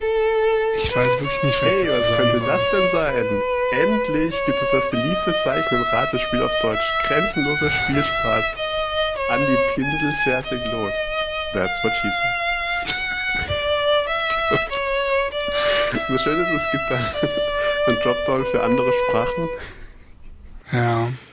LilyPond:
\new Staff \with { instrumentName = "violin" } { \time 4/4 \tempo 4 = 98 a'4. b'8 cis''4 d''4 | cis''4 b'2 cis''4 | dis''4 e''4 dis''4 e''4 | fis''4 e''4 dis''4 cis''4 |
gis''4 dis''2 f''4~ | f''4 fis''4 d''4 e''4 | cis''4 d''4 e''2 | d''2 b'2 | }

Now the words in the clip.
Ich weiß wirklich nicht, was ich Hey, dazu was könnte soll. das denn sein? Endlich gibt es das beliebte Zeichnen Ratespiel auf Deutsch. Grenzenloser Spielspaß. An die Pinsel fertig los. That's what she said. Idiot. Und das Schöne ist, es gibt dann einen Dropdown für andere Sprachen. Ja.